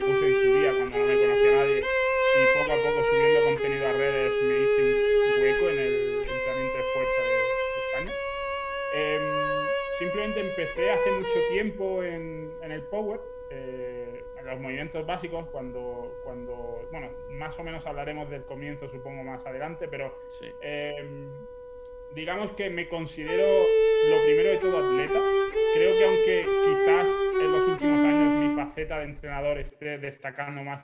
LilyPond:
\new Staff \with { instrumentName = "violin" } { \time 4/4 \tempo 4 = 67 g'4 gis'4 c''4 ais'4 | gis'2. c''4~ | c''4 cis''2. | b'8 ais'8 b'2.~ |
b'1~ | b'1~ | b'2 a'4. fis'8 | g'8 a'4 g'4 fis'8 d'4 | }